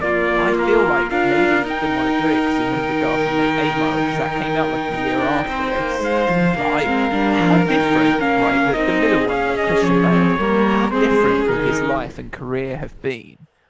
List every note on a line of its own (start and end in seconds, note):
0.00 1.10 A#3
0.00 1.11 A#3
0.00 1.10 F4
0.00 0.55 D5
0.58 1.10 A#4
1.10 1.63 D4
1.10 1.62 F4
1.10 5.46 A#4
1.10 1.64 F5
1.62 6.53 D#4
1.62 2.72 D#4
1.68 6.03 G5
2.74 4.92 D#3
4.94 5.18 D#4
5.18 5.45 D4
5.47 5.74 C4
5.47 6.56 C5
5.76 5.99 A#3
5.99 6.27 G#3
5.99 7.67 F5
6.28 6.54 F3
6.54 6.82 A#3
6.54 6.84 D4
6.54 9.01 A#4
6.84 7.11 G#3
6.84 7.11 C4
7.11 7.39 G3
7.11 7.65 D4
7.39 7.66 F3
7.66 8.20 D#3
7.66 8.19 D#4
7.66 8.20 G5
8.19 8.74 A#3
8.19 8.73 C#4
8.19 8.73 F5
8.73 9.28 C4
8.73 9.27 D#4
8.73 9.27 D#5
9.03 10.39 G#4
9.28 9.81 C#4
9.28 10.09 C#4
9.28 9.56 F5
9.56 9.83 D#5
9.81 10.36 F3
9.81 10.90 C#5
10.09 10.37 C4
10.38 10.90 G3
10.38 10.91 A#3
10.38 10.92 A#4
10.90 11.45 G#3
10.90 11.18 C4
10.90 12.01 G#4
10.90 11.44 C5
11.21 11.48 C#4
11.47 12.03 D#3
11.47 12.04 D#4
11.47 12.01 A#4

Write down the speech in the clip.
I feel like maybe he didn't want to do it because he wanted to go off and make Eight Mile because that came out like a year after this. Mhm. But I, how different, right? The the middle one there, Christian Bale. How different would his life and career have been